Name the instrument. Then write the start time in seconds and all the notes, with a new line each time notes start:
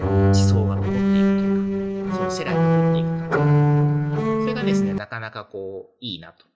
double bass
0.00 G2
0.83 G3
2.09 F#3
2.50 E3
3.35 D3
4.16 A3
4.58 G3